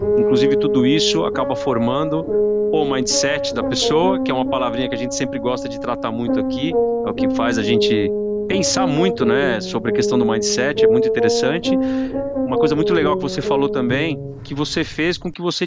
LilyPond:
\new Staff \with { instrumentName = "tuba" } { \time 4/4 \tempo 4 = 134 gis2. cis'4~ | cis'4 gis2 cis'4 | c'8 ais8 c'4 cis'2~ | cis'2 c'4 ais4 |
c'4 gis2 cis'8 c'8 | ais8 gis8 fis4 gis2 | a4 ais4 c'4 cis'8 c'8 | ais8 gis8 fis4 gis4 cis4 | }